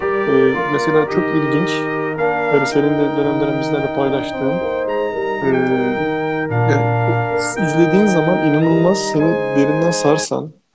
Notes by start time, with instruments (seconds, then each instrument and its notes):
0.00 tuba G3, trombone G4, horn A#4, trumpet D5
0.25 tuba A3
0.54 tuba A#3, trombone F4
1.07 tuba D#3, trombone G4, trumpet D#5
2.16 tuba A#3, trombone D4, trumpet F5
2.68 tuba D#4, trombone D#4, trumpet G5
3.24 tuba D#3
3.79 tuba D#4
4.08 tuba D4
4.32 tuba C4, horn C5
4.61 tuba A#3
4.86 tuba G#3, trumpet A#5
5.12 tuba G3, horn A#4
5.41 tuba F3, horn G#4
5.53 trumpet G5
5.66 tuba G3, horn A#4
5.97 tuba D#3
6.49 tuba A#2, trombone D4, trumpet F5
7.30 tuba A#3
7.55 tuba D#3, trombone D#4, trumpet G5
8.61 trumpet A#5
8.67 tuba G3
9.17 tuba G#3, horn C5, trumpet G#5